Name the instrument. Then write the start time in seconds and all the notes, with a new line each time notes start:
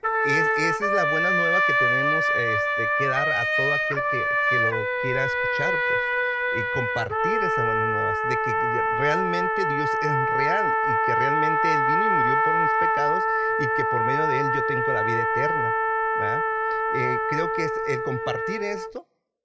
trumpet
0.03 A4
0.81 D5
3.14 D#5
3.95 D5
4.71 B4
7.09 A4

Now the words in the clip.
Es, esa es la buena nueva que tenemos este, que dar a todo aquel que, que lo quiera escuchar, pues y compartir esas buenas nuevas, de que realmente Dios es real y que realmente Él vino y murió por mis pecados y que por medio de Él yo tengo la vida eterna. Eh, creo que el compartir esto